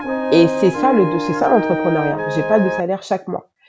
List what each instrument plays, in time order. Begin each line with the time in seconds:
0.00 tuba C4, horn C5, trumpet G#5
0.07 trombone D#4
0.72 tuba D4, trombone F4, horn A#4
1.44 trombone D#4, tuba D#4, trumpet G5
2.11 tuba G#3, horn C5, trumpet G#5